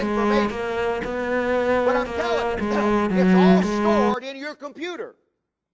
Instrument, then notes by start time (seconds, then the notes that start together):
cello
0.00 G#3
0.50 A#3
1.04 B3
2.05 A#3
2.60 G#3
3.09 F#3
3.63 G#3